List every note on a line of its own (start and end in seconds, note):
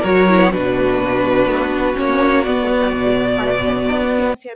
0.00 0.52 F#3
0.00 0.27 F#4
0.00 0.48 A#4
0.00 0.52 C#5
0.27 0.52 E4
0.50 1.46 B2
0.50 1.94 D4
0.50 4.34 F#4
0.50 1.97 B4
1.46 1.94 B3
1.94 2.46 A#3
1.94 2.42 C#4
1.94 2.43 C#5
2.43 4.34 B3
2.43 2.92 B3
2.43 4.34 D5
2.92 3.89 B2
3.91 4.34 B3